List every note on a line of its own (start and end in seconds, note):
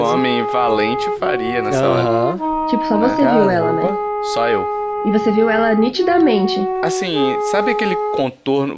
0.00 1.17 G#4
1.17 1.76 F#4
1.79 2.35 F4
2.35 3.52 D#4
3.55 5.90 G#4
5.93 7.09 F#4
7.09 8.23 G#4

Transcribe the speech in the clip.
homem valente faria nessa hora. Aham. Tipo, só você Caramba. viu ela, né? Só eu. E você viu ela nitidamente. Assim, sabe aquele contorno?